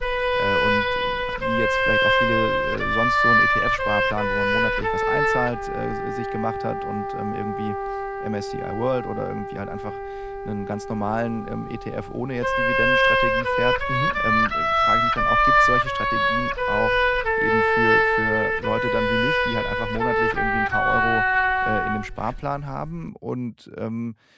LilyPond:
\new Staff \with { instrumentName = "oboe" } { \time 4/4 \tempo 4 = 87 b'2 c''2 | d''4. c''8 b'4 a'4 | g'1~ | g'1~ |
g'2 c''4. b'8 | cis''8 d''8 e''4 d''4 cis''4 | b'4 a'2 b'4~ | b'4 a'8 g'8 fis'2 | }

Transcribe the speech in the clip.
und wie jetzt vielleicht auch viele äh, sonst so einen ETF-Sparplan, wo man monatlich was einzahlt, äh, sich gemacht hat und ähm, irgendwie MSCI World oder irgendwie halt einfach einen ganz normalen ähm, ETF ohne jetzt Dividendenstrategie fährt, mhm. ähm, frage ich mich dann auch, gibt es solche Strategien auch eben für, für Leute dann wie mich, die halt einfach monatlich irgendwie ein paar Euro äh, in dem Sparplan haben und ähm,